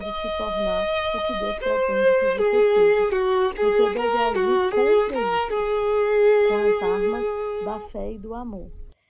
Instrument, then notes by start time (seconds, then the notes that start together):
violin
0.00 D#5
1.61 C5
2.38 G#4
3.11 F#4
3.56 G#4
3.97 A#4
4.35 F#4
4.71 G#4
5.14 A#4
5.49 G#4